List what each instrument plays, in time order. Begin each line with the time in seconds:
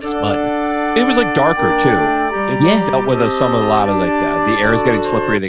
0.00 bassoon D4, clarinet A4, oboe D5, flute F#5
1.55 bassoon A#3, clarinet D4, flute G5
1.93 bassoon A3
2.29 bassoon G3, clarinet G4, flute A#5
3.09 bassoon C4, oboe D#5, flute A5
3.84 bassoon D4, oboe D5
4.59 bassoon D3, clarinet F#4
5.03 oboe C5